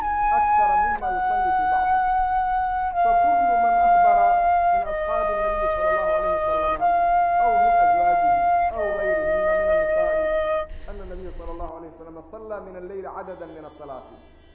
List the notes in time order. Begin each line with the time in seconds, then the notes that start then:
0.00 G#5
0.99 F#5
2.92 F5
4.84 D#5
6.78 F5
8.74 D#5